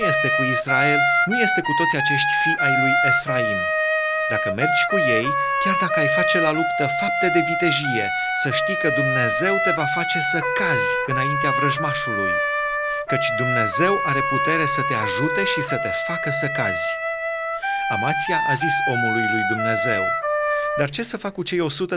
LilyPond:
\new Staff \with { instrumentName = "trumpet" } { \time 4/4 \tempo 4 = 92 dis''4 f''4 fis''8 ais''8 gis''4 | f''4 dis''2 f''8 dis''8 | cis''4 dis''4 f''2 | fis''4 dis''4. e''8 fis''4 |
b'4 cis''4 d''2 | e''4 cis''2 b'4 | e''2. g''4 | a''8 g''8 fis''4 e''4 d''4 | }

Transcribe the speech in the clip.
este cu Israel, nu este cu toți acești fii ai lui Efraim. Dacă mergi cu ei, chiar dacă ai face la luptă fapte de vitejie, să știi că Dumnezeu te va face să cazi înaintea vrăjmașului, căci Dumnezeu are putere să te ajute și să te facă să cazi. Amația a zis omului lui Dumnezeu, dar ce să fac cu cei o sută